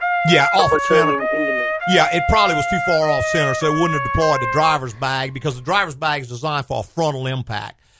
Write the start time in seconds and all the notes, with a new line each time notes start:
0.00 F5
0.58 C#5
1.19 D#5
1.80 F5
3.01 D#5
3.61 C#5
4.20 C5